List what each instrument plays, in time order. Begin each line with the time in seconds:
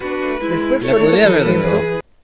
0.00 cello B3, viola D4, violin F#4 B4
0.22 cello A3
0.40 cello G#3, viola E4, violin E4
0.81 cello A3, violin A4 C#5
1.22 cello E3, violin B4
1.63 violin G#4